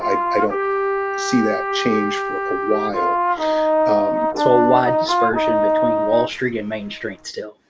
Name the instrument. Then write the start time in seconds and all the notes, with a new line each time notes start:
trombone
0.00 F4
0.49 G4
2.92 F4
3.38 D#4
4.36 D4
4.84 D#4
5.08 F4
5.34 D#4